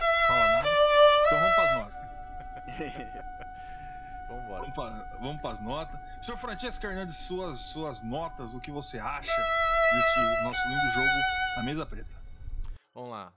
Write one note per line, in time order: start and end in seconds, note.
0.00 0.62 E5
0.64 1.25 D5
1.25 1.81 E5
1.81 9.23 F#5
9.27 10.51 E5
10.52 11.76 F#5